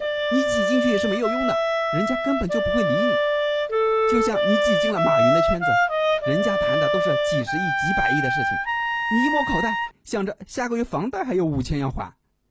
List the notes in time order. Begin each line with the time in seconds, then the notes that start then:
0.00 D5
1.21 E5
2.49 D5
3.69 A4
4.32 D5
4.95 E5
5.60 F5
5.88 D#5
6.20 D5
7.45 G5
8.65 A#5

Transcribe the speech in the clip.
你挤进去也是没有用的，人家根本就不会理你。就像你挤进了马云的圈子，人家谈的都是几十亿、几百亿的事情，你一摸口袋，想着下个月房贷还有五千要还，